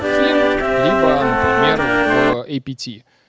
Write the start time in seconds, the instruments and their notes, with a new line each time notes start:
0.00 cello B3 D4, trumpet G4, clarinet D5
0.59 cello C4, clarinet E5
1.19 cello A3, trumpet A4, clarinet F#5
1.76 cello A#3 D4, trumpet A#4, clarinet G5
2.05 cello A3, trumpet C5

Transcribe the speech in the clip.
в FIN, либо, например, в APT.